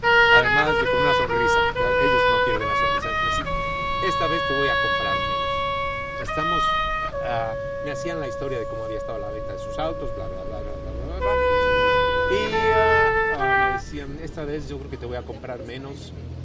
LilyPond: \new Staff \with { instrumentName = "oboe" } { \time 4/4 \tempo 4 = 139 ais'4 gis'8 ais'8 b'4 ais'4 | b'2 cis''4 dis''4 | cis''1~ | cis''2~ cis''8 dis''4.~ |
dis''8 cis''2.~ cis''8~ | cis''1~ | cis''2 b'2~ | b'4 a'2 g'4 | }